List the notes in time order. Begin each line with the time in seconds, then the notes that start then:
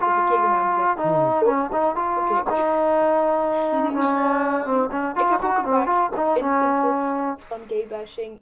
0.00 F4
0.97 D#4
1.45 C#4
1.72 D#4
1.95 F4
2.49 D#4
3.93 C#4
4.64 C4
4.91 C#4
5.15 F4
5.41 F#4
5.64 C4
5.85 F4
6.16 D#4
6.40 C#4